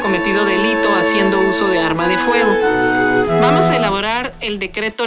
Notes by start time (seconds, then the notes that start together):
0.00 A3 E4 C#5 A5
1.96 B3 B4 G#5
2.29 A4
2.61 B2 D#4 F#5
2.95 G#4
3.26 E3 B3 E5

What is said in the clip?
cometido delito haciendo uso de arma de fuego. Vamos a elaborar el decreto